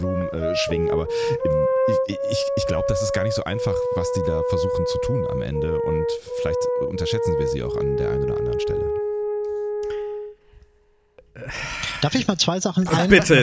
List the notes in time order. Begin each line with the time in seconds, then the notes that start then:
0.00 C#5
0.39 D#5
0.69 G#4
1.04 A#4
1.39 C5
2.09 C#5
3.48 B4
5.51 A#4
6.26 B4
6.92 A#4
7.60 G#4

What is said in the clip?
Room äh, schwingen, aber ähm, ich, ich, ich glaube, das ist gar nicht so einfach, was die da versuchen zu tun am Ende und vielleicht unterschätzen wir sie auch an der einen oder anderen Stelle. Darf ich mal zwei Sachen einwerfen?